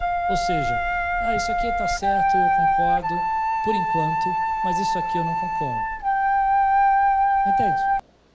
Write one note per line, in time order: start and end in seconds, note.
0.00 2.00 F5
2.00 3.00 G5
3.02 6.01 A5
6.01 8.00 G5